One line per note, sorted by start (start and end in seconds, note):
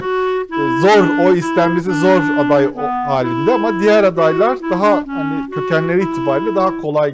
0.00 0.46 F#4
0.48 0.90 E4
0.90 1.36 D4
1.38 1.84 E4
1.84 2.73 D4
2.73 3.19 B3
3.19 4.11 E4
4.14 4.59 F#4
4.59 4.80 E4
4.80 5.03 D4
5.04 5.48 C#4
5.48 5.94 F#4
5.97 6.86 E4